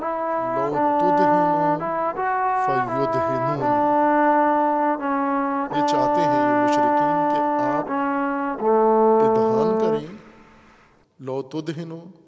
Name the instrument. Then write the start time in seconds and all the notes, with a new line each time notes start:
trombone
0.00 E4
0.73 D4
1.79 E4
2.16 F#4
2.87 E4
3.59 D4
4.98 C#4
5.71 D4
7.87 C#4
8.60 A3